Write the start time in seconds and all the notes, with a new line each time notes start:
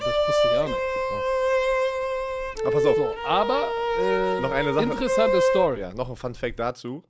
0.00 D5
0.66 C5
2.55 A4
3.16 A#4
5.05 C5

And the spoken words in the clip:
Das wusste ich auch nicht. Aber pass auf, So, aber äh, Noch eine Sache. interessante Story. ja, noch ein Fun Fact dazu.